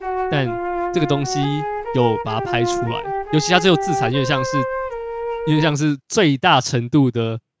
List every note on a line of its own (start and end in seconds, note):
0.01 0.41 F#4
0.43 1.22 F4
1.22 1.42 F#4
1.42 1.83 G#4
1.84 2.25 A#4
2.25 2.35 G#4
2.36 2.45 G4
2.45 2.86 F4
2.86 3.03 A#4
3.03 3.24 G4
3.26 3.67 G#4
3.69 4.10 G4
4.12 4.89 C5
4.89 5.71 A#4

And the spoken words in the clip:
但这个东西有把它拍出来，尤其他最后自残，有点像是，有点像是最大程度的